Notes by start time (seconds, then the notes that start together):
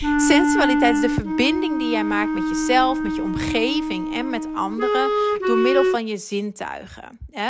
0.02 D4
1.22 D#4
4.78 G#4
5.39 F#4